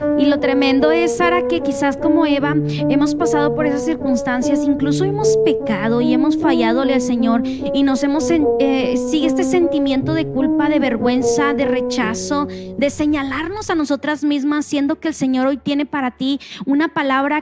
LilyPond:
\new Staff \with { instrumentName = "tuba" } { \time 4/4 \tempo 4 = 150 d'4 b4 ais4 b4 | cis'4 d'4 d4 d'4 | ais4 b4 cis'4 d'4 | d4 a4 cis'4 dis'4 |
e'4 b4 c'4 cis'4~ | cis'8 b8 ais4 b4 c'4 | cis'4 cis4 dis'4 cis'8 b8 | ais4 b4 fis2 | }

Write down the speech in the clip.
Y lo tremendo es, Sara, que quizás como Eva hemos pasado por esas circunstancias, incluso hemos pecado y hemos falladole al Señor y nos hemos, eh, sigue este sentimiento de culpa, de vergüenza, de rechazo, de señalarnos a nosotras mismas, siendo que el Señor hoy tiene para ti una palabra